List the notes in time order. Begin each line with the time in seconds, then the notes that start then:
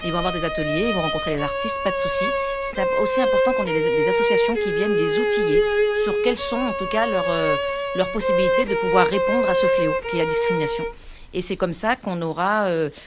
0.00 D#5
1.37 C#5
2.74 C5
3.65 A#4
4.55 G#4
6.36 C#5
8.20 C5
8.67 A#4
9.10 C5
10.02 A#4